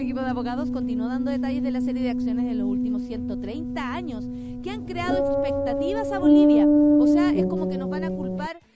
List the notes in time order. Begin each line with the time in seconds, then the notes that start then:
0.00 B3
5.08 C#4
6.21 D4
7.34 F#3